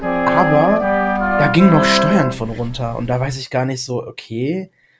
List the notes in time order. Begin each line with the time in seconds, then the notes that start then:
0.00 F3 C4 G#4 D5
0.76 G3 B3 G4
1.19 F4
1.57 C3 G3 E4 C5